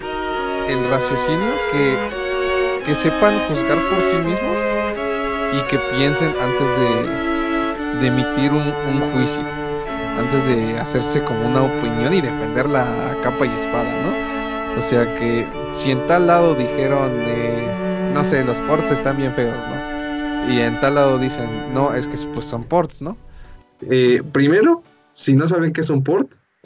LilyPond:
<<
  \new Staff \with { instrumentName = "violin" } { \time 4/4 \tempo 4 = 85 dis''2 f''4 fis''4 | gis''4 e''4 dis''4 e''4 | fis''4 d''4 e''4 fis''4~ | fis''2 e''4 fis''4~ |
fis''2 e''2~ | e''2 d''2~ | d''2 e''4 fis''4~ | fis''1 | }
  \new Staff \with { instrumentName = "violin" } { \time 4/4 ais'4 b'2 cis''4 | dis''4 cis''4 c''4 cis''4~ | cis''4 b'4 a'2~ | a'1~ |
a'1~ | a'1~ | a'1~ | a'1 | }
  \new Staff \with { instrumentName = "viola" } { \time 4/4 fis'2 gis'4 fis'4 | dis'4 e'8 fis'8 gis'2 | fis'2 e'4 d'4~ | d'2 cis'4 d'4~ |
d'2 cis'2~ | cis'2 fis'2~ | fis'2 cis'4 d'4~ | d'1 | }
  \new Staff \with { instrumentName = "cello" } { \time 4/4 dis'8 cis'8 b4 ais8 gis8 ais4 | c'4 cis'4 gis4 cis'4 | ais4 b4 cis'4 d'4 | d2 a4 d4~ |
d2 a2~ | a2 d2~ | d4 fis4 a4 d'4~ | d'2 d2 | }
>>